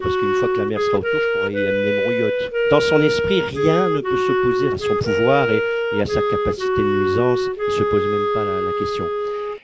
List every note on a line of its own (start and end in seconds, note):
0.00 0.73 F#4
0.73 0.98 G#4
1.01 1.52 A#4
1.52 2.51 B4
2.51 3.52 A#4
3.53 4.01 G#4
4.01 4.77 F#4
4.78 5.03 G#4
5.04 6.04 A#4
6.05 6.56 G#4
6.57 7.56 F#4
7.56 9.57 G#4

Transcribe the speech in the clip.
parce qu'une fois que la mer sera autour, je pourrai y amener mon yacht. Dans son esprit, rien ne peut s'opposer à son pouvoir et, à sa capacité de nuisance. Il se pose même pas la question.